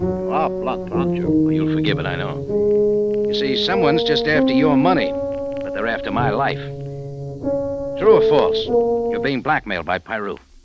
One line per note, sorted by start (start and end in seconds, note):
0.00 0.91 F#3
0.93 1.23 F3
1.24 1.86 D#3
1.86 2.47 C#3
2.47 3.71 G#3
3.71 4.32 A#3
4.33 4.93 C4
4.93 6.16 C#4
6.17 7.41 C#3
7.43 8.03 C#4
8.03 8.65 A3
8.67 9.28 A#3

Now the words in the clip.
You are blunt, aren't you? Oh, you'll forgive it, I know. You see, someone's just after your money, but they're after my life. True or false? You're being blackmailed by Pyrue.